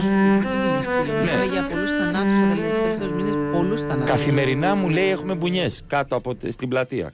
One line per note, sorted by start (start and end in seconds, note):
0.00 0.43 G3
0.43 0.85 C4
0.85 1.06 B3
1.06 1.27 A3
1.29 1.49 B3
1.49 1.70 C#4
1.73 2.14 D4
2.14 2.56 G3
2.56 2.97 A3
2.97 5.63 D3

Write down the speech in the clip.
όχι, Τι μπουνιές ξύλο. Μιλάμε Ναι. για πολλούς θανάτους τους τελευταίους μήνες. Πολλούς θανάτους. Καθημερινά μου λέει έχουμε μπουνιές κάτω από τε- στην πλατεία.